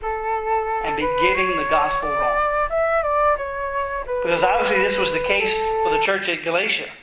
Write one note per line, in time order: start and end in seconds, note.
0.02 1.00 A4
1.00 1.34 B4
1.34 2.01 C#5
2.01 2.68 D5
2.69 3.02 E5
3.02 3.36 D5
3.37 4.04 C#5
4.06 5.39 B4
5.39 6.06 A4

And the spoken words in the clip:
and be getting the gospel wrong. Because obviously, this was the case for the church at Galatia.